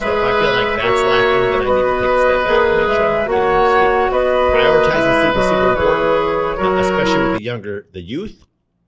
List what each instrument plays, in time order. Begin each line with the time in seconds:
0.00 bassoon G#3, clarinet G#4, oboe B4, flute E5
0.78 bassoon A#3, clarinet F#4, oboe C#5
1.64 bassoon B3, oboe B4, flute D#5
2.45 bassoon A#3, clarinet G#4
2.86 bassoon G#3, flute E5
3.26 bassoon A#3, clarinet F#4, oboe C#5, flute F#5
4.11 bassoon B3, oboe B4, flute D#5
4.51 bassoon A#3
4.91 bassoon G#3, clarinet E4, flute E5
5.33 bassoon F#3, clarinet F#4, flute D#5
5.74 bassoon E3, clarinet G#4, flute C#5
6.57 bassoon F#3, clarinet F#4, oboe A#4
7.00 clarinet E4